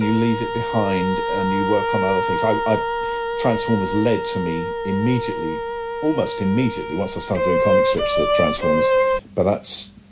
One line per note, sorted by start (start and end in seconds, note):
0.00 7.34 A#4
7.35 7.96 C5
7.97 8.59 D5
8.60 9.19 C5